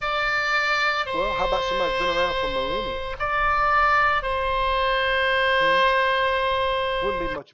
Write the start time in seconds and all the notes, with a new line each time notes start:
0.00 D5
1.05 C5
3.19 D5
4.22 C5